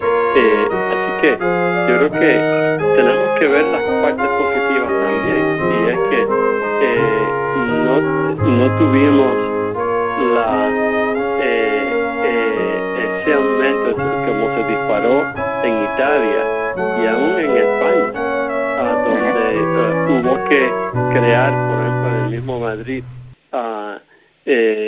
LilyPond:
<<
  \new Staff \with { instrumentName = "trumpet" } { \time 4/4 \tempo 4 = 86 cis''4 dis''4 f''4 fis''4 | gis''4 fis''4 f''4 dis''4~ | dis''8 cis''8 c''4 ais'2 | gis'2 cis''4 dis''4 |
f''2 dis''2 | f''2 gis''2 | fis''4 e''4 fis''8 e''8 d''4 | cis''8 d''16 e''16 cis''4 b'2 | }
  \new Staff \with { instrumentName = "horn" } { \time 4/4 ais'2 c''8 d''8 dis''4 | c''4 ais'4 gis'4 ais'8 g'8 | gis'8 ais'4 gis'4. g'4 | dis'2 ais'4 gis'4~ |
gis'4 ais'2 gis'4~ | gis'2 cis''2~ | cis''4 b'4 cis''4. b'8~ | b'4 ais'4 fis'2 | }
  \new Staff \with { instrumentName = "trombone" } { \time 4/4 f'4 fis'4 gis'4 ais'4 | gis'4 cis'8 dis'8 f'8 cis'4. | c'8 ais8 c'8 dis'8 f'4 dis'8 cis'8 | c'2 f'4 dis'4 |
cis'2. c'4 | cis'2 e'2 | a4 b4 cis'4 d'8 fis'8 | g'8 cis'8 fis'8 e'8 d'2 | }
  \new Staff \with { instrumentName = "tuba" } { \time 4/4 ais8 gis8 fis4 f4 dis4 | gis4 ais8 c'8 cis'4 g8 dis8 | f8 g8 gis4 cis4 dis4 | gis,4 gis4 ais4 c'4 |
cis'4 ais4 fis4 gis4 | cis2 cis'4 a4 | fis4 gis4 ais4 b4 | e4 fis4 b,2 | }
>>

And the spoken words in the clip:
Eh, así que yo creo que tenemos que ver las partes positivas también, y es que eh, no, no tuvimos la eh, eh, ese aumento como se disparó en Italia y aún en España, a donde hubo que crear, por ejemplo, en el mismo Madrid, a